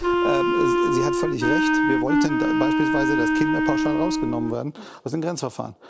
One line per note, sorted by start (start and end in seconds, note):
0.01 1.38 F4
1.38 2.05 D#4
2.05 2.26 D4
2.26 4.54 D#4